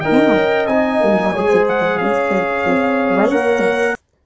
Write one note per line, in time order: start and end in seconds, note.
0.00 0.34 D#4
0.00 0.68 A#4
0.00 1.32 D#5
0.00 0.66 G5
0.34 0.67 C#4
0.66 1.00 C4
0.66 1.34 D#4
0.66 1.65 G#5
1.00 1.33 A#3
1.32 2.00 G#3
1.32 3.31 G#4
1.32 1.48 C#5
1.48 1.98 C5
1.68 1.97 F#5
1.97 2.66 C#4
1.97 3.95 C#5
1.97 3.29 F5
2.66 3.32 C4
3.30 3.95 A#3
3.30 3.95 A#4
3.30 3.95 F#5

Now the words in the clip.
him. We voted to get the racist racist